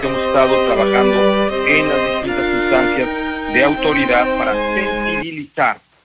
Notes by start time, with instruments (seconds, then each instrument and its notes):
0.00 cello C4, viola G4, violin C5 D#5
0.74 cello G3, violin B4 D5
1.48 cello C4, violin C5 D#5
2.22 cello D4, viola F4, violin A#4 F5
2.99 cello D#4, viola D#4, violin G5
3.75 cello C4, violin C5
4.50 cello G#3, violin G#5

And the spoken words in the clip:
hemos estado trabajando en las distintas instancias de autoridad para sensibilizar